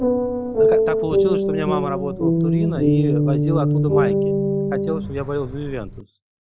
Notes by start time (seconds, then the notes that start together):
0.00 B3
0.55 A3
1.11 G3
1.65 F#3
2.19 E3
2.77 D3
3.88 G3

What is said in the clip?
Так, так получилось, что у меня мама работала в Турино и возила оттуда майки. Хотела, чтобы я болел за Ювентус,